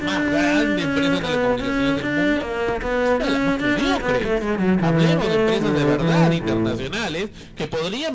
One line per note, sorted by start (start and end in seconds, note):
0.00 0.80 D4
0.80 1.20 C#4
1.22 1.60 B3
1.60 2.00 C#4
2.01 2.41 D4
2.41 2.81 A#3
2.81 3.21 B3
3.21 3.59 C#4
3.59 3.79 D4
3.79 3.99 C#4
4.00 4.20 B3
4.23 4.41 A3
4.41 4.58 G#3
4.58 4.78 F#3
4.81 5.20 E3
5.20 5.60 A3
5.60 5.99 D3
5.99 6.39 E3
6.40 6.80 A2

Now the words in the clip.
más grande empresa de telecomunicaciones del mundo? Es una de las más mediocres. Hablemos de empresas de verdad internacionales que podrían